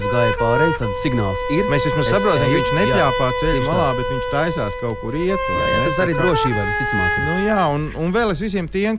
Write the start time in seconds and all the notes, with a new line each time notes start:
0.00 B4
0.36 A#4
0.81 B4
5.28 C5
6.11 B4
6.31 A4
6.49 G#4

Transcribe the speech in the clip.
uz gājēju pārējais, tad signāls ir. Mēs vismaz saprotam, ka eju. viņš nepļāpā ceļu malā, bet viņš taisās kaut kur iet. Jā, jā, tas arī kā- drošībai visticamāk ir. Nu, jā, un, un vēl es visiem tiem,